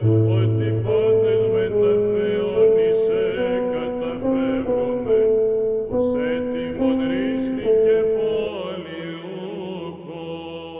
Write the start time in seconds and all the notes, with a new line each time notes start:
0.01 A2
0.85 A3
1.69 G#3
2.53 A3
3.36 B3
4.21 C4
4.66 B3
5.05 A3
5.91 B3
6.78 C4
7.63 A3